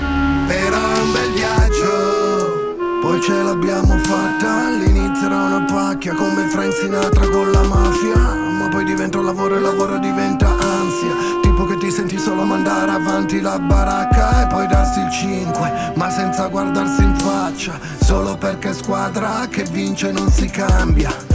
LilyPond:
\new Staff \with { instrumentName = "clarinet" } { \time 4/4 \tempo 4 = 109 cis'4 fis'2 gis'4~ | gis'4 f'2 dis'4~ | dis'4 cis'2 dis'4 | ais'8 gis'8 g'4 f'4 dis'4~ |
dis'8 f'8 g'4 c'4 f'4~ | f'2 dis'2~ | dis'8 cis'8 b2. | ais4 b4 cis'2 | }